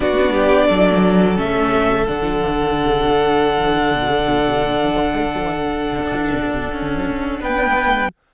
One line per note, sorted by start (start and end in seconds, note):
0.00 0.69 B3
0.00 1.35 D4
0.00 0.32 F#4
0.00 1.37 D5
0.32 0.67 G4
0.67 1.38 F#3
0.67 7.40 A4
1.35 2.07 A3
1.35 2.04 C#4
1.35 2.07 E5
2.06 6.03 D3
2.06 8.09 D4
2.06 7.41 F#5
6.03 6.72 D4
6.72 7.40 C#4
7.40 8.09 B3
7.40 8.09 B4
7.40 8.09 G5